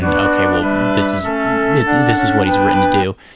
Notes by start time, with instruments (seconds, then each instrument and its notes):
0.00 bassoon B3, clarinet D4, oboe F#4, flute D5
0.61 bassoon G3, oboe B4, flute E5
1.21 bassoon A3, clarinet C#4, oboe A4
1.84 clarinet D4, bassoon D4, flute F#5
2.15 bassoon C#4
2.45 bassoon B3, oboe B4, flute G5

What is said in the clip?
mm-hmm. okay, well, this is it, this is what he's written to do.